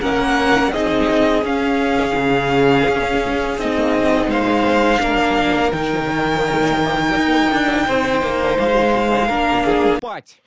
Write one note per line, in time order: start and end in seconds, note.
0.00 0.72 A#3
0.00 0.72 C#4
0.00 0.71 A#4
0.00 0.72 F#5
0.72 1.43 C4
0.72 1.44 D#4
0.72 4.29 G#4
0.72 1.44 D#5
1.43 2.15 C#4
1.43 3.59 C#4
1.43 3.59 F5
2.15 2.87 C#3
2.88 3.57 C#4
3.57 4.27 C4
3.57 5.00 D#4
3.57 4.30 D#5
4.27 4.98 G#3
4.27 5.00 C5
4.27 5.71 F5
5.00 5.72 A#3
5.00 5.71 D4
5.00 7.86 A#4
5.71 7.15 D#3
5.71 9.29 D#4
5.71 8.57 G5
7.15 7.51 D#4
7.51 7.87 D4
7.86 8.22 C4
7.86 9.27 C5
8.22 8.57 A#3
8.58 9.29 G#3
8.58 9.99 F5
9.27 9.99 A#3
9.27 9.99 D4
9.27 9.63 A#4
9.64 9.99 G#4